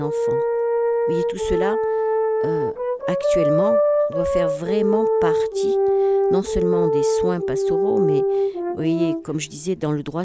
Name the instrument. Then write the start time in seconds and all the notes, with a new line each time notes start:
horn
0.00 A#4
1.37 A4
2.76 B4
3.00 C#5
3.21 D5
4.11 C#5
4.64 A4
5.51 G4
6.44 A4
7.38 G4
8.54 F4
8.78 E4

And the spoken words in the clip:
enfants. Vous voyez, tout cela, euh, actuellement doit faire vraiment partie non seulement des soins pastoraux, mais voyez, comme je disais, dans le droit